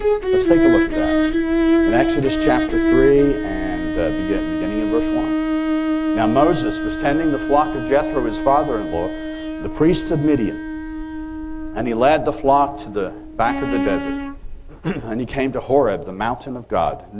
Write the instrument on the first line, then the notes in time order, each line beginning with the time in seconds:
viola
0.00 G#4
0.22 F#4
0.44 E4
0.90 D#4
1.32 E4
2.24 D#4
2.70 E4
3.15 D#4
13.44 C#4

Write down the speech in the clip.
Let's take a look at that. In Exodus chapter 3 and uh, begin, beginning in verse 1. Now Moses was tending the flock of Jethro, his father in law, the priest of Midian. And he led the flock to the back of the desert. and he came to Horeb, the mountain of God,